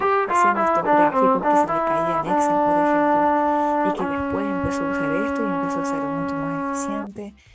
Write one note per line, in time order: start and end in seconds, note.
0.00 0.28 G4
0.29 0.55 F4
0.55 0.83 E4
0.85 1.12 D4
1.12 1.40 C4
1.43 1.67 D4
1.67 2.24 E4
2.28 3.98 D4
4.00 7.07 C#4